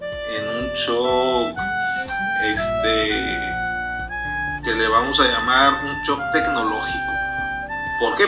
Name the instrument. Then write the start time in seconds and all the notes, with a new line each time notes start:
clarinet
0.00 D5
1.03 E5
1.55 F#5
2.07 G5
2.56 E5
3.08 F#5
4.08 G#5
4.62 A5
6.17 F5
6.65 G5
7.67 A5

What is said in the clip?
en un shock, este, que le vamos a llamar un shock tecnológico. ¿Por qué?